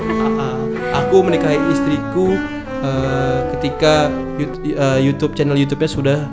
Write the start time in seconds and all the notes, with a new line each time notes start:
0.00 A3
0.77 B3
1.49 C#4
2.28 D4
2.65 C4
3.04 B3
3.79 C4